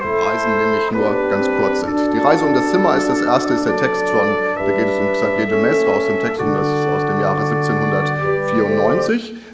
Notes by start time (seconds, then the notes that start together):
0.00 A3 E4 A4 C5
0.93 B3 D4 G4 B4
1.38 C4
1.84 D4 F#4 A4
3.66 F#3 A4 D5
4.55 G3 B4 E5
5.45 A3 C#4 A4
6.37 D3 F#4 D5
8.19 G3 G4 B4
8.65 A3 C5